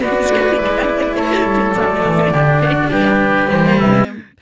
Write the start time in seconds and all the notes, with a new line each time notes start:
0.00 B3 F#4 B4 D5
0.28 A3
0.55 G#3 E4
1.15 A3 A4 C#5
1.43 G3
1.72 F#3 A3 D5
2.04 E3
2.30 D3 D4 G4
2.63 F#4
2.89 G3 G4 B4
3.48 E3 G3 C5
3.77 C3 E4 B4